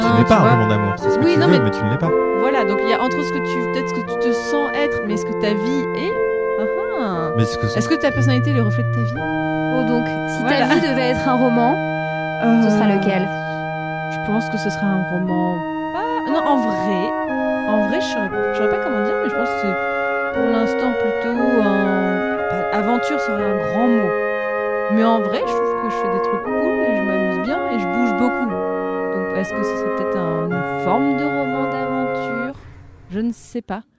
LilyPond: <<
  \new Staff \with { instrumentName = "trumpet" } { \time 4/4 \tempo 4 = 59 c''4 ais'4 c''2 | d''4 c''2 d''4~ | d''4 g''2.~ | g''2. ais''4~ |
ais''4 gis''4 fis''4 f''4 | fis''4 gis''8 fis''8 f''4 dis''4~ | dis''4 cis''4 dis''4 f''4 | dis''2 f''2 | }
  \new Staff \with { instrumentName = "horn" } { \time 4/4 a'4 g'4 f'8 g'8 a'4 | ais'4 a'4 c''4 ais'4~ | ais'1~ | ais'1 |
dis''2 c''4 cis''4~ | cis''4 dis''4. cis''8 c''4~ | c''4 ais'4 gis'8 fis'8 f'4 | ais'4 gis'2. | }
  \new Staff \with { instrumentName = "trombone" } { \time 4/4 f'4 d'4 c'4 f'4~ | f'1~ | f'4 dis'2.~ | dis'1 |
fis'4 dis'4 gis'2 | ais'4 gis'2.~ | gis'4 f'4 dis'4 cis'4~ | cis'4 c'4 cis'4 c'4 | }
  \new Staff \with { instrumentName = "tuba" } { \time 4/4 f4 g4 a4 f4 | ais4 f4 a4 ais4 | ais,4 dis2.~ | dis2. dis'4~ |
dis'4 c'4 gis4 cis'4 | c'8 ais8 c'4 cis'4 gis4~ | gis4 ais4 c'4 cis'4 | fis4 gis4 cis2 | }
>>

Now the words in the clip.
Donc, tu n'es pas vois. un roman d'amour. C'est ce que Oui, tu non, veux, mais- mais... tu ne l'es pas. Voilà, donc il y a entre ce que tu, peut-être ce que tu te sens être, mais ce que ta vie est. Ah, ah. Mais ce que Est-ce que ta personnalité est le reflet de ta vie? Bon, donc, si Voilà. ta vie devait être un roman, ce sera Euh, lequel? Je pense que ce serait un roman pas. Non, en vrai, en vrai, je je saurais pas comment dire, mais je pense que c'est pour l'instant plutôt un. ah, Aventure serait un grand mot. Mais en vrai, je trouve que je fais des trucs cool et je m'amuse bien et je bouge beaucoup. Donc, est-ce que ce serait peut-être un- une forme de roman d'aventure? Je ne sais pas.